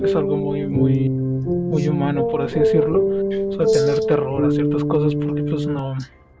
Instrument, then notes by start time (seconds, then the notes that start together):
tuba
0.00 G3
0.74 C3
1.45 F3
2.14 A#3
2.54 A3
2.91 G3
3.61 A3
4.35 D3